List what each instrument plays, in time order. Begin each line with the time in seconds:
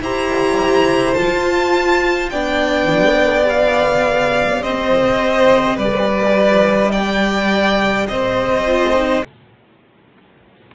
0.00 cello E4, viola G4, violin C5 A#5
1.13 viola F4, cello F4, violin A5
2.30 cello B3, viola D4, violin D5 G5
3.45 viola G4, violin F5
4.62 cello C4, violin C5 D#5
5.76 cello G3, violin B4 D5
6.91 violin D5 G5
8.07 cello C4, violin C5 D#5
8.65 viola F4
8.94 viola D#4